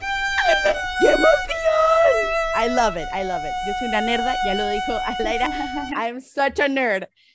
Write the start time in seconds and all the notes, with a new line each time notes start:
0.00 G5
0.73 F#5
1.49 E5
2.97 F#5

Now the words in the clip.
¡qué emoción! I love it, I love it. Yo soy una nerda, ya lo dijo Alaira, I'm such a nerd.